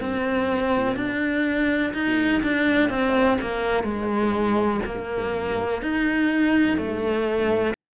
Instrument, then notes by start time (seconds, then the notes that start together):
cello
0.00 C4
0.96 D4
1.93 D#4
2.42 D4
2.89 C4
3.41 A#3
3.83 G#3
4.85 A#3
5.82 D#4
6.77 A3